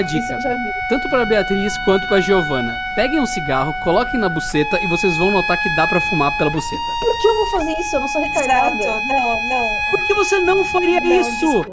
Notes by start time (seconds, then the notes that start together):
0.00 F#5
4.53 G#5
6.56 A#5
7.59 G#5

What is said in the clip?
Isso dica. eu já vi. Tanto pra Beatriz quanto pra Giovana. Peguem um cigarro, coloquem na buceta e vocês vão notar que dá pra fumar pela buceta. Por que eu vou fazer isso? Eu não sou retardada. Exato. Não, não. Por que você não faria Não, isso?